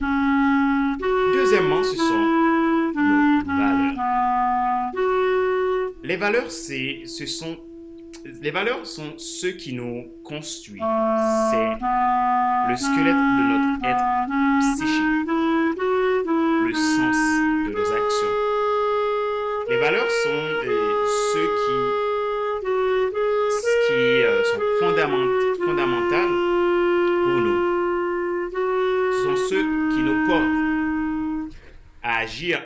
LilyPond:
\new Staff \with { instrumentName = "clarinet" } { \time 4/4 \tempo 4 = 61 cis'4 fis'4 e'4 d'8 cis'8 | b4 fis'4 e'2~ | e'2. a4 | b4 cis'4 b8 cis'8 dis'8 e'8 |
fis'8 e'8 dis'4 gis'2 | ais'4 gis'2 fis'8 gis'8 | ais'4 gis'8 fis'8 f'2~ | f'4 fis'4 dis'2 | }